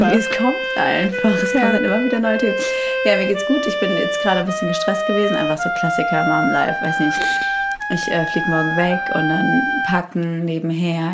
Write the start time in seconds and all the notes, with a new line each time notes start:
0.03 C5
1.11 B4
2.22 C5
3.33 D5
4.45 D#5
5.57 F5
6.66 G5
7.78 G#5
8.89 G5